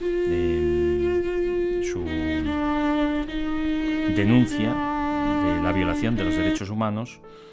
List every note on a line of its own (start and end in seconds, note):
0.01 2.06 F4
2.06 2.45 D#4
2.45 3.27 D4
3.27 4.50 D#4
4.50 6.15 D4
6.17 6.58 D#4